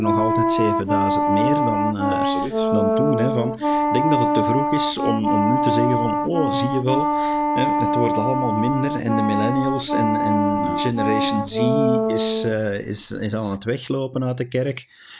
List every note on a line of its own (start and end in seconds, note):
0.00 0.82 E4
0.84 1.93 D4
1.94 2.47 C#4
2.47 3.56 A3
3.58 4.93 D4
4.93 5.19 C#4
5.19 6.28 D4
6.28 6.82 C#4
6.82 9.00 D4
9.01 9.83 C#4
9.84 10.91 D4
10.91 11.46 C#4
11.47 12.57 A3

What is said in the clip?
nog altijd 7000 meer dan, Absoluut. dan toen. Hè, van, ik denk dat het te vroeg is om, om nu te zeggen van, oh, zie je wel, hè, het wordt allemaal minder en de millennials en, en Ja. Generation Z is, eh, is, is aan het weglopen uit de kerk.